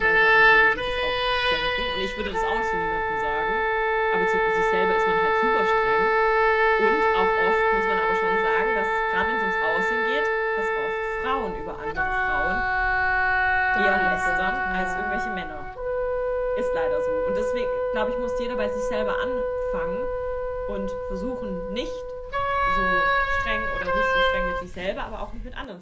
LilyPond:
\new Staff \with { instrumentName = "oboe" } { \time 4/4 \tempo 4 = 78 a'4 b'2 a'4~ | a'1~ | a'1~ | a'2.~ a'8 fis'8~ |
fis'1~ | fis'8 b'2.~ b'8~ | b'1~ | b'4 cis''2 c''4 | }